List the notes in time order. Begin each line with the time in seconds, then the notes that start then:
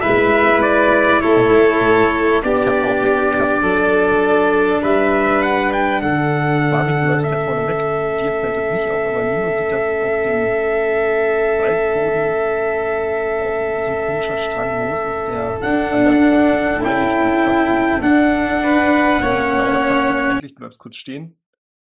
0.00 G#3 E4 B4 E5
0.61 D5
1.21 A3 A4 C#5
2.42 B3 D4 G4 D5
3.61 F#3 A4
4.82 G3 B4 E5
5.42 F#5
5.73 G5
6.01 D3 A4 F#5
7.22 A3 C#4 E5
15.61 D4 F#5
16.80 C#4 E4 G5
18.01 D4 F#5
18.63 B4
19.21 A#3 C#4 C#5